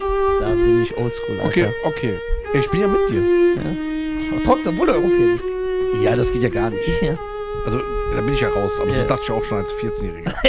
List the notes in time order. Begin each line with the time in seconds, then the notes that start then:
0.00 G4
0.44 F4
0.89 A#4
2.44 G#4
2.67 G4
3.12 F4
3.59 D#4
4.93 F4
5.39 F#4
6.51 F4
6.71 A#4
7.16 G#4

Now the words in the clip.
da bin ich oldschool, Alter. okay, okay. Ich bin ja mit dir. Ja. Aber trotzdem, obwohl du Europäer bist. Ja, das geht ja gar nicht. Ja. Also, da bin ich ja raus. Aber Ja. so dachte ich auch schon als 14-Jähriger.